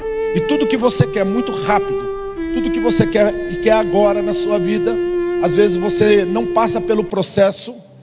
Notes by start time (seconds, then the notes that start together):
0.00 A4
0.80 G4
2.36 E4
3.15 F4